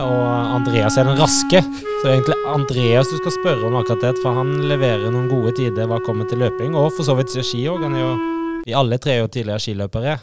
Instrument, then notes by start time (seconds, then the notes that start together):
clarinet
0.01 C#4
1.81 G#4
2.73 F#4
7.72 E4